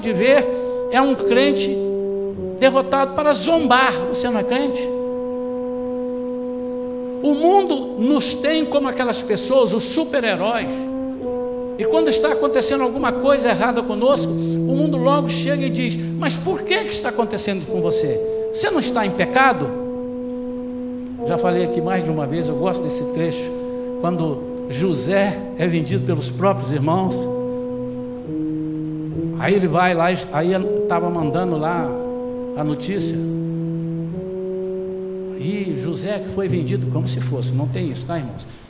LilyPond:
\new Staff \with { instrumentName = "tuba" } { \time 4/4 \tempo 4 = 51 b4 g4 fis4 b4~ | b1~ | b4 c'8 b8 a4 b4 | e2 gis4 a4 |
b2 ais4 b4~ | b2 b,4 b4 | dis8. e16 fis4 gis8 ais8 b4 | e4 fis2 b,4 | }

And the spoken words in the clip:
de ver é um crente derrotado para zombar. Você não é crente? O mundo nos tem como aquelas pessoas, os super-heróis. E quando está acontecendo alguma coisa errada conosco, o mundo logo chega e diz: Mas por que, que está acontecendo com você? Você não está em pecado? Já falei aqui mais de uma vez, eu gosto desse trecho, quando José é vendido pelos próprios irmãos. Aí ele vai lá, aí estava mandando lá a notícia. E José que foi vendido como se fosse, não tem isso, tá, irmãos?